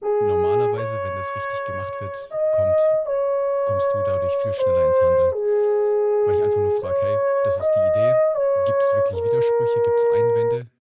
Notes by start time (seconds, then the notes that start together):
0.02 G#4
0.76 C#5
2.30 D#5
3.06 C#5
4.57 C5
5.32 G#4
6.82 C#5
7.59 D#5
8.35 C#5
9.13 A#4